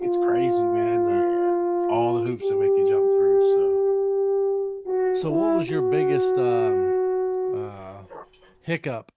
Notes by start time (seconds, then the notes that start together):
0.00 F4
2.40 G4
4.85 F#4
5.29 E4
5.67 F#4